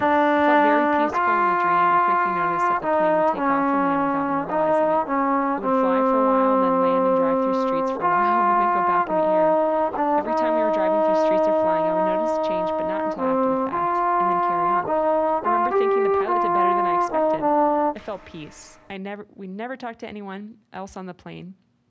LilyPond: \new Staff \with { instrumentName = "trombone" } { \time 4/4 \tempo 4 = 107 d'2 f'2~ | f'4 dis'4 cis'2 | dis'4 cis'4 c'2~ | c'2~ c'16 f'4.~ f'16~ |
f'16 dis'4. d'8 dis'4.~ dis'16~ | dis'2.~ dis'8 c'8~ | c'8 f'2 dis'4 f'8 | g'4 f'4. dis'8 d'4 | }